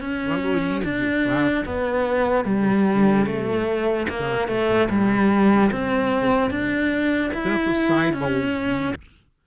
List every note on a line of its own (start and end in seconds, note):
0.00 0.81 C#4
0.83 1.64 D4
1.65 2.45 B3
2.45 3.25 G3
3.25 4.07 A3
4.09 4.48 A#3
4.48 4.88 A3
4.89 5.70 G3
5.71 6.50 C4
6.50 7.31 D4
7.33 8.13 E4
8.13 8.94 C#4